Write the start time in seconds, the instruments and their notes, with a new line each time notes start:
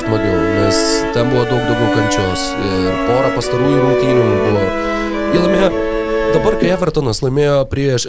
0.00 cello C#4, viola E4, violin A4 E5
1.14 viola D4, cello D4, violin F#5
1.72 violin B4
2.27 cello A#3, viola C#4, violin C#5
2.83 violin E5
3.41 cello B3, viola F#4, violin D5
3.47 violin B4
3.98 cello A3
4.54 cello G#3, viola E4, violin E5
5.12 violin D5
5.69 cello A3, violin A4 C#5